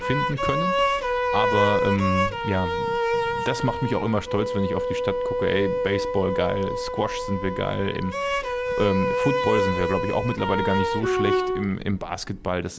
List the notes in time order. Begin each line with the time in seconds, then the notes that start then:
0.00 B4
0.37 C#5
1.01 B4
1.99 C#5
2.31 A#4
4.24 B4
8.11 C#5
8.43 B4
10.38 A#4
11.01 F#4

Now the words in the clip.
finden können. Aber ähm, ja, das macht mich auch immer stolz, wenn ich auf die Stadt gucke, ey, Baseball geil, Squash sind wir geil, im ähm, Football sind wir, glaube ich, auch mittlerweile gar nicht so schlecht. Im, im Basketball, das